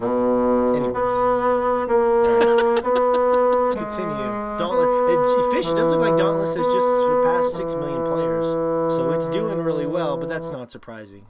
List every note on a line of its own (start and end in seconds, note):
0.00 0.93 B2
0.93 1.87 B3
1.87 2.81 A#3
2.83 3.75 B3
3.75 4.68 G#3
4.68 5.62 B3
5.62 6.55 E3
6.55 7.49 B3
7.53 10.55 E3